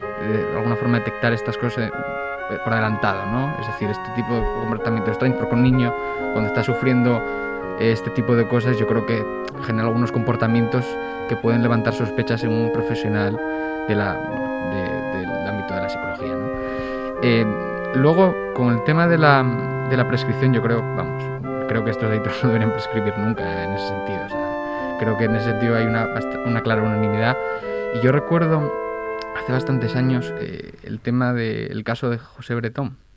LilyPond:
<<
  \new Staff \with { instrumentName = "trumpet" } { \time 4/4 \tempo 4 = 63 dis''2 f''8 fis''8 gis''4 | ais''4 fis''4 f''2 | dis''2 cis''4 g''4 | gis''2 g''4 gis''4 |
g''8 f''8 dis''4 d''4. c''8~ | c''2~ c''8 e''4 fis''8~ | fis''8 g''4 a''4 g''8 f''8 e''8 | f''4 e''8 d''8 c''4 b'4 | }
  \new Staff \with { instrumentName = "horn" } { \time 4/4 c''2 cis''2~ | cis''4 ais'4 gis'4 ais'4~ | ais'4 gis'8 fis'8 f'4 ais'4 | gis'4 ais'2 c''4 |
d''4 c''2 b'4 | g'2~ g'8 c''4.~ | c''8 b'4 d''2~ d''8 | c''4 b'4. a'4 gis'8 | }
  \new Staff \with { instrumentName = "trombone" } { \time 4/4 gis'2~ gis'8 fis'8 f'4 | fis'4 cis'8 dis'8 f'8 dis'8 cis'4~ | cis'4 c'4 cis'2 | dis'4 ais4 dis'2 |
d'4 g'4 gis'4 g'8 f'8 | e'2~ e'8 g'4 a'8~ | a'8 d'4 f'4 g'4. | a'4 b'8 e'2~ e'8 | }
  \new Staff \with { instrumentName = "tuba" } { \time 4/4 gis2 cis'4 cis4 | fis8 gis8 ais8 c'8 cis'8 c'8 ais8 gis8 | fis4 gis4 cis4 ais4 | c'4 d'4 dis'4 c'4 |
b4 c'4 f4 g4 | c2~ c8 c'8 b8 a8~ | a8 g4 d'8 c'8 b4 c'8 | a4 gis4 a4 e4 | }
>>